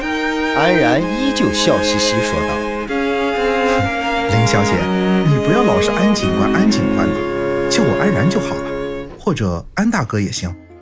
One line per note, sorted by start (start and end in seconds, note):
0.00 0.96 D#4
0.00 2.88 D#4
0.00 0.96 A#4
0.00 0.95 G5
0.96 2.87 G#3
0.96 2.87 C5
0.96 2.88 G#5
2.87 3.36 C#4
2.87 5.72 C#4
2.87 3.82 G#4
2.87 4.77 F5
3.37 3.84 C4
3.83 4.31 A#3
3.83 5.26 A#4
4.31 4.77 G#3
4.77 5.25 F#3
4.77 6.67 D#5
5.27 6.22 G#3
5.27 6.21 G#4
5.72 6.20 A#3
6.20 7.17 G#2
6.20 7.12 C4
6.20 6.67 F#4
6.67 9.06 F4
6.67 9.07 C#5
7.12 9.09 C#3
7.12 9.03 G#3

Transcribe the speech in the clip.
安然依旧笑嘻嘻说道：“林小姐，你不要老是安警官安警官的，叫我安然就好了，或者安大哥也行。